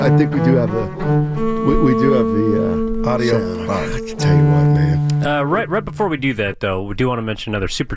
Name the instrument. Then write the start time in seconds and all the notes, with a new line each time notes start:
double bass
0.00 D3
0.35 E3
0.68 F#3
1.03 D3
1.35 A3
4.18 D3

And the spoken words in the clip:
I, I think we do have the we, we do have the uh, Audio. sound. I can tell you what, man. Uh, right, right before we do that, though, we do want to mention another super